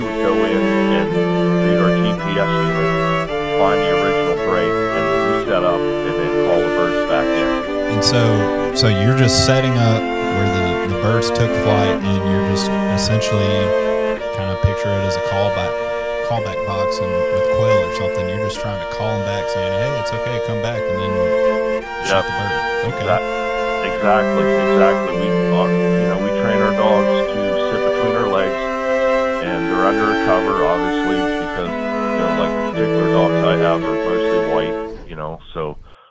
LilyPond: <<
  \new Staff \with { instrumentName = "violin" } { \time 4/4 \tempo 4 = 55 cis''4 d''4 e''4 f''4 | e''4 d''2. | e''4 f''4 d''4 dis''4~ | dis''4 d''2 c''4~ |
c''4 d''2 c''4 | g''4 f''4 e''4 d''4~ | d''2 e''4 g''4 | fis''4 e''4 d''4 cis''4 | }
  \new Staff \with { instrumentName = "violin" } { \time 4/4 a'2 b'8 cis''8 d''4 | cis''4 a'2 g'4~ | g'4 f'2 ais'4 | c''4 ais'2 c''4~ |
c''4 ais'2 c''4 | ais'4 c''2. | b'8 c''8 d''4 c''4 a'4~ | a'4 b'4 a'8 gis'8 a'4 | }
  \new Staff \with { instrumentName = "viola" } { \time 4/4 e'4 f'4 g'4 a'4~ | a'8 g'8 f'4. e'8 d'4 | c'2 ais8 c'8 g'4 | f'1~ |
f'1~ | f'2 g'4 a'4 | g'2. e'4 | d'4 b4 e'2 | }
  \new Staff \with { instrumentName = "cello" } { \time 4/4 a8 g8 f4 e4 d4 | a,4 d4 d'8 c'8 b4 | c'4 a4 ais8 a8 g4 | a4 ais2 a4~ |
a4 ais2 a4 | ais4 a4 g4 f4 | g4 b4 c'4 cis'4 | d'4 gis4 e4 a4 | }
>>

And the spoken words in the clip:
would go in and read our GPS unit, find the original break, and we set up and then call the birds back in. And so, so you're just setting up where the the birds took flight, and you're just essentially kind of picture it as a callback callback box, and with Quill or something, you're just trying to call them back, saying, "Hey, it's okay, come back," and then you Yep. shoot the bird. Okay, Exa- exactly, exactly. We are, you know, we train our dogs to sit between our legs, and they're under a cover, obviously, because you know, like the particular dogs I have are mostly white, you know, so